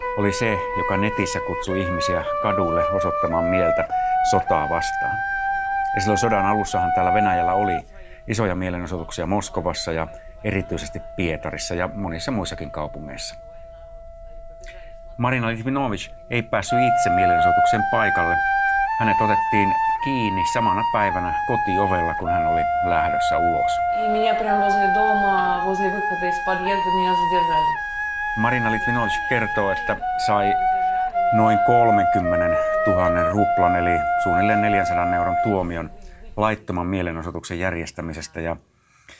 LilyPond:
\new Staff \with { instrumentName = "flute" } { \time 4/4 \tempo 4 = 54 b'4. cis''8 d''4 e''8 fis''8 | g''2 fis''4 e''4~ | e''1~ | e''2. f''4 |
g''4 a''4 ais''4 gis''4 | f''2 g''4 gis''4 | ais''4 gis''2 fis''4 | f''4 dis''4 f''2 | }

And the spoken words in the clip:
oli se, joka netissä kutsui ihmisiä kadulle osoittamaan mieltä sotaa vastaan. Ja silloin sodan alussahan täällä Venäjällä oli isoja mielenosoituksia Moskovassa ja erityisesti Pietarissa ja monissa muissakin kaupungeissa. Marina Litvinovic ei päässyt itse mielenosoituksen paikalle. Hänet otettiin kiinni samana päivänä kotiovella, kun hän oli lähdössä ulos. Marina Litvinovic kertoo, että sai noin 30 000 ruplan eli suunnilleen 400 euron tuomion laittoman mielenosoituksen järjestämisestä ja